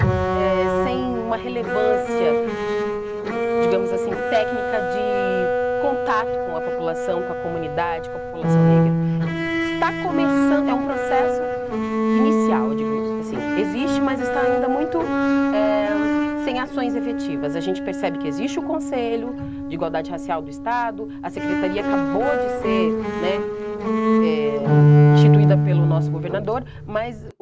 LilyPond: \new Staff \with { instrumentName = "double bass" } { \time 4/4 \tempo 4 = 73 fis2 b8 ais8 gis4 | ais4 b2.~ | b2~ b16 e4 e'8.~ | e'16 cis'4 b4 a4.~ a16~ |
a16 d'8 cis'8 b4 cis'4 d'8.~ | d'16 cis'2.~ cis'8.~ | cis'2 d'8 cis'8 b8 a8 | gis4 a4 d2 | }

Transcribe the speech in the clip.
é, sem uma relevância, digamos assim, técnica de contato com a população, com a comunidade, com a população negra está começando, é um processo inicial, digamos assim. Existe, mas está ainda muito é, sem ações efetivas. A gente percebe que existe o Conselho de Igualdade Racial do Estado, a Secretaria acabou de ser, né, é, instituída pelo nosso governador, mas